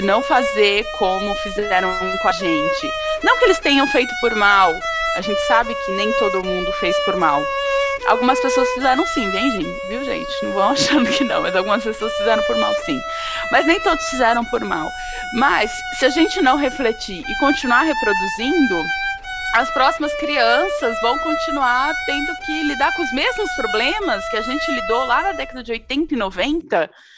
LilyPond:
\new Staff \with { instrumentName = "violin" } { \time 4/4 \tempo 4 = 75 cis''4 dis''4 e''4 cis''8 dis''8 | e''8 gis''8 fis''4 e''8 d''8 cis''4 | d''4 cis''4 b'4 e''4 | cis''2. d''4 |
e''2 fis''2~ | fis''4. g''8 a''4 g''4 | fis''8 e''8 d''4 e''4 fis''4 | g''4 fis''4 e''2 | }